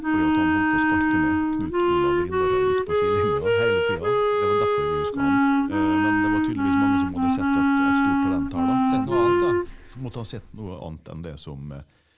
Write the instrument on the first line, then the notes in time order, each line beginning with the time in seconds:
clarinet
0.00 D#4
1.70 F4
2.28 F#4
2.86 G#4
3.41 A#4
4.01 G#4
5.13 C#4
5.68 D#4
6.53 C#4
7.12 C4
7.36 C#4
8.52 C4
9.07 F4